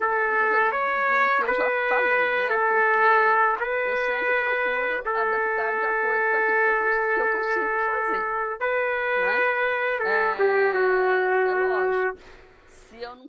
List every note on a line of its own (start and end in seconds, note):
0.00 0.71 A4
0.71 1.43 C#5
1.47 2.49 B4
2.49 3.56 A4
3.60 5.03 B4
5.05 8.60 A4
8.60 9.99 B4
9.99 10.35 A4
10.39 10.73 G4
10.73 12.16 F#4